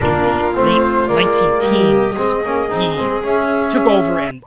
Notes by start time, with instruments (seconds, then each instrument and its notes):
0.00 double bass A#3, trombone D4, violin F4, flute A#4
0.54 double bass A3, trombone C4, flute C5
1.07 double bass G#3, trombone A#3, flute D5
1.59 double bass G3, violin G4, flute D#5
2.16 double bass G#3, trombone C4, violin G#4
2.44 double bass A#3, trombone C#4
2.69 double bass C4, trombone D#4
2.97 double bass G#3, trombone C4
3.22 trombone C#4, double bass C#4, flute E5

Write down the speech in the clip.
in the late 19 teens, he took over, and